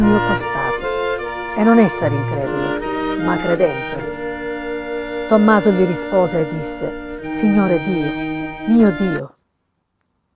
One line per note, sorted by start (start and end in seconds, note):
0.00 0.40 A#2
0.00 0.37 D4
0.00 0.39 F4
0.00 0.40 A#4
0.39 0.81 A#3
0.39 2.41 F4
0.39 0.79 A#4
0.39 0.80 D5
0.80 1.19 A3
0.80 1.20 C5
0.80 1.18 F5
1.18 1.99 A#3
1.18 2.41 A#4
1.18 2.38 D5
2.00 2.40 A#2
2.40 2.80 G#3
2.40 2.79 D4
2.40 2.77 F4
2.40 2.80 A#4
2.77 3.22 G3
2.77 3.39 D#4
2.77 3.17 A#4
2.77 3.18 D#5
3.18 3.59 F3
3.18 3.59 G#4
3.18 3.58 F5
3.42 3.58 D4
3.58 3.99 D#3
3.58 3.98 D#4
3.58 9.19 A#4
3.58 3.98 G5
3.98 7.20 A#3
3.98 7.18 D4
3.98 7.18 F5
7.18 8.39 D#3
7.18 8.78 D#4
7.18 8.78 G5
8.39 8.79 D#4
8.78 9.20 D4
8.78 9.20 F4
8.78 9.18 F5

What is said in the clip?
mio costato. E non essere incredulo, ma credente. Tommaso gli rispose e disse, Signore Dio, mio Dio.